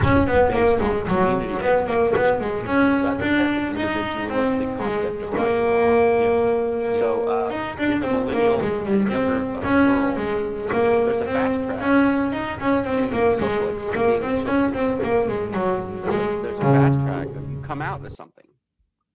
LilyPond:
\new Staff \with { instrumentName = "double bass" } { \time 4/4 \tempo 4 = 112 cis'8 b8 ais8 gis8 fis4 b8 ais8 | b8 gis8 cis'4 d'4 dis'4 | c'4 gis4 ais2~ | ais2 dis'8 d'8 c'8 ais8 |
gis8 g8 c'4 cis'4 gis4 | ais4 c'4 cis'4 dis'8 cis'8 | c'8 ais8 gis4 ais8 c'8 cis'8 c'8 | ais8 gis8 fis4 gis4 cis4 | }